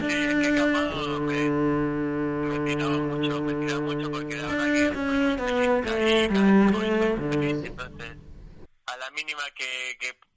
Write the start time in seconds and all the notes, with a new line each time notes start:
0.00 D4
0.93 D3
4.49 D4
4.94 C#4
5.38 B3
5.84 A3
6.29 G3
6.72 A3
7.17 D3